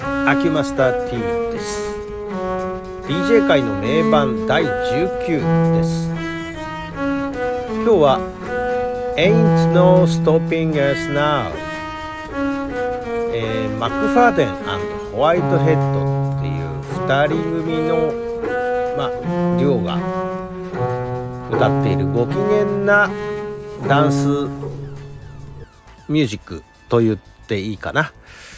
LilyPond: \new Staff \with { instrumentName = "double bass" } { \time 4/4 \tempo 4 = 78 cis'4 b8 ais8 gis4 fis4 | cis'4 a4 b4 e4 | e'8 dis'8 cis'8 b8 a8 fis8 b4 | e2 e'4 dis'4 |
cis'8 b8 ais8 c'8 cis'4 gis4 | cis2 fis8 gis8 ais4 | b4 f4 fis4 b,4 | cis4 fis4 gis4 cis4 | }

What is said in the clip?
アキュマスター T です。DJ 界の名盤第19です。今日は Ain't No Stopping Us Now えー、マクファーデン ホワイトヘッドっていう2人組の まあデュオが歌っているご機嫌なダンスミュージックと言っていいかな。